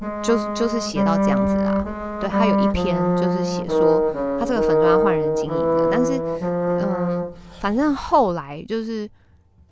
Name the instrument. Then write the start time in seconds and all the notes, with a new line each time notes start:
bassoon
0.00 G#3
0.95 G3
1.83 G#3
2.30 G3
2.73 F3
3.67 D#3
4.12 C#3
4.54 D#3
5.47 E3
6.40 F3